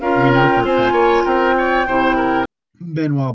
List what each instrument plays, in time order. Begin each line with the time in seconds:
0.00 bassoon C#4, clarinet F4, oboe A#4, flute F5
0.34 flute G5
0.64 bassoon C4, oboe C5, flute G#5
0.92 bassoon A#3, oboe C#5
1.23 bassoon C4, oboe A#4, flute G5
1.57 oboe C#5
1.86 bassoon C3, clarinet E4, oboe C5
2.16 oboe A#4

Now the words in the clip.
we know for a fact that like Benoit